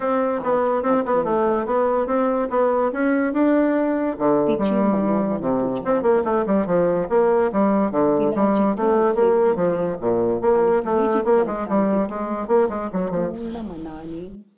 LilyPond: \new Staff \with { instrumentName = "bassoon" } { \time 4/4 \tempo 4 = 144 c'4 b4 c'8 b8 a4 | b4 c'4 b4 cis'4 | d'2 d4 g4~ | g4 c4 c'8 ais8 a8 g8 |
f4 ais4 g4 d4 | g4 a4 ais4 f4 | ais,4 ais4 a4 ais8 gis8 | g4 gis4 ais8 gis8 fis8 f8 | }